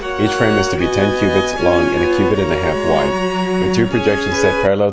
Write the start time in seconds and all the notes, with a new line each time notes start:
0.00 A#3 F#4 C#5 F#5
0.78 B3 D#5 G#5
1.56 C#4 F4 C#5
1.96 B3
2.33 A#3 F#4 A#5
2.73 G#3
3.12 F#3
3.88 C#4 G#4 G#5
4.31 B4